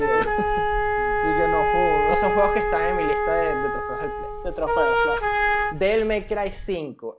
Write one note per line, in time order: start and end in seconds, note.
0.00 0.25 A4
0.25 4.65 G#4
4.66 5.21 A#4
5.21 5.76 G#4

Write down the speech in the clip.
yo que- Yo que no No jodas. son juegos que están en mi lista de, de trofeos del Play. de trofeos, claro. Devil May Cry 5.